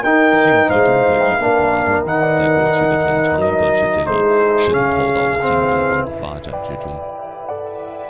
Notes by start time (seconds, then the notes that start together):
0.00 D#4 A#4 G5
0.67 G#3 C5 F5
1.37 A#3 D4 A#4
2.03 D#3 D#4 F#5
3.36 F#3 D#5
4.05 G#3 G#4 C5
4.70 C#3 C#4 F5
5.42 C4